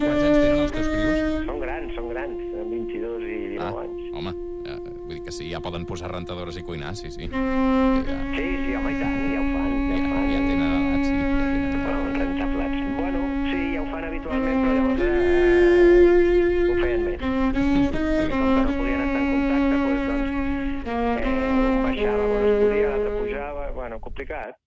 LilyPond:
\new Staff \with { instrumentName = "viola" } { \time 4/4 \tempo 4 = 82 d'4 dis'4 f'2~ | f'1~ | f'2 c'4 cis'4~ | cis'1~ |
cis'2.~ cis'8 c'8~ | c'8 f'2. c'8 | cis'8 dis'8 c'8 cis'2~ cis'8~ | cis'8 ais8 c'4 gis2 | }